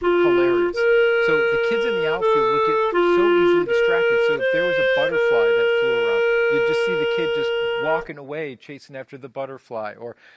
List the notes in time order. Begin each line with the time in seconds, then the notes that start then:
0.01 F4
0.73 A#4
2.19 A4
2.92 F4
3.66 A#4
4.38 C5
5.11 A#4